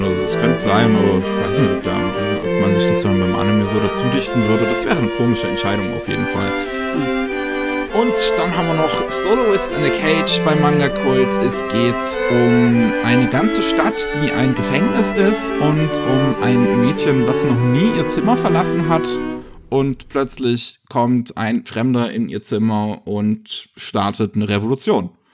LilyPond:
<<
  \new Staff \with { instrumentName = "violin" } { \time 4/4 \tempo 4 = 99 d''2 dis''4 d''4 | c''4 d''4 dis''4 f''4 | d''2 g''8 f''8 e''8 f''8 | g''4 f''2 e''4 |
f''8 e''8 d''2 e''4 | fis''4 g''4 e''4 fis''4 | e''2 d''4 b'4 | a'4 b'4 g'4 fis'4 | }
  \new Staff \with { instrumentName = "violin" } { \time 4/4 fis'8 g'8 a'4 g'4 f'8 g'8 | a'4 ais'2 c''4 | ais'2 g'2~ | g'4 c''4 d''4 c''4~ |
c''2 b'4 c''4~ | c''4 b'4 a'2 | b'4 a'8 g'8 fis'4 g'4 | fis'2~ fis'8 e'4 dis'8 | }
  \new Staff \with { instrumentName = "viola" } { \time 4/4 a4 d'8 c'8 ais8 c'8 d'8 dis'8 | f'2 g'4 f'4~ | f'2 d'4 c'4 | d'4 a'4 g'2 |
f'8 g'8 a'4 g'2 | a'4 d'4 e'4 d'4~ | d'4 cis'4 d'2~ | d'8 cis'8 b2. | }
  \new Staff \with { instrumentName = "cello" } { \time 4/4 d8 e8 fis4 g8 a8 ais4 | f4 ais4 a8 g8 a4 | ais2 b4 c'4 | b4 a4 b4 c'8 b8 |
a8 g8 f4 g4 c'4 | b8 a8 b4 cis'4 d'4 | g4 a4 d4 g4 | d4 dis4 e4 b,4 | }
>>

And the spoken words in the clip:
Also, es könnte sein, aber ich weiß nicht, ob, der, ob man sich das dann beim Anime so dazu dichten würde. Das wäre eine komische Entscheidung auf jeden Fall. Hm. Und dann haben wir noch Soloist in a Cage bei Manga Kult. Es geht um eine ganze Stadt, die ein Gefängnis ist und um ein Mädchen, was noch nie ihr Zimmer verlassen hat. Und plötzlich kommt ein Fremder in ihr Zimmer und startet eine Revolution.